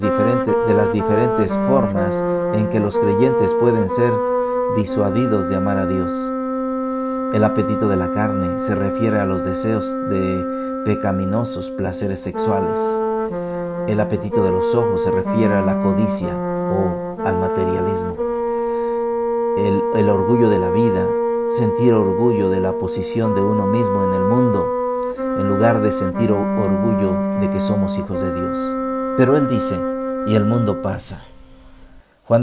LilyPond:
\new Staff \with { instrumentName = "bassoon" } { \time 4/4 \tempo 4 = 62 c'8 ais8 a8 g8 f4 ais4 | b4 c'2.~ | c'1~ | c'8. a4 f4 ais4 g16~ |
g8. f4 a4 ais4~ ais16~ | ais1 | b2 c'4 g4~ | g4 c'2. | }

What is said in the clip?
de las diferentes formas en que los creyentes pueden ser disuadidos de amar a Dios. El apetito de la carne se refiere a los deseos de pecaminosos placeres sexuales. El apetito de los ojos se refiere a la codicia o al materialismo. El, el, orgullo de la vida, sentir orgullo de la posición de uno mismo en el mundo, en lugar de sentir orgullo de que somos hijos de Dios. Pero él dice, y el mundo pasa. Juan